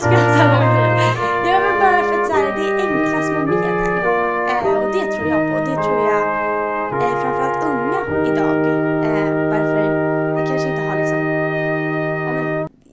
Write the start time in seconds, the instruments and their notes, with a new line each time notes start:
0.00 tuba A#2, trombone D4, horn F4, trumpet A#4
0.57 trombone D#4, trumpet C5
1.14 tuba A#3, trombone F4, horn A#4, trumpet D5
1.72 tuba G#3
2.31 tuba G3, trombone G4, trumpet D#5
2.89 tuba D#3
3.45 tuba F3, trombone G#4, trumpet D5
4.02 tuba A#3, trombone F4
4.62 tuba G3, trombone D#4, trumpet D#5
5.21 tuba D#3
5.75 tuba G#3, horn G#4, trumpet C5
6.90 tuba C#3, trombone F4, trumpet A#4
8.07 tuba D#3, trombone D#4, horn G4
10.35 trumpet D#5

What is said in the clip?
skratta. Ja men bara för att så här, det är enkla små medel. Ja. Eh, och det tror jag på. Det tror jag eh, framförallt unga idag. Eh, varför jag kanske inte har liksom, ja men